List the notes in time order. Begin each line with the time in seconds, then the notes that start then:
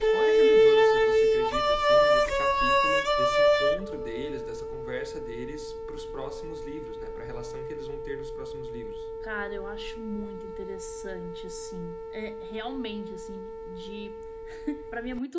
0.00 A4
1.51 D5
2.28 C#5
3.04 D5
3.78 A4